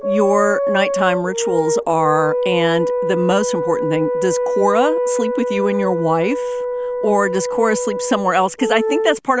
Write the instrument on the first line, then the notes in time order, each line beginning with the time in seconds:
horn
0.00 C#5
1.24 A#4
1.87 B4
8.58 A4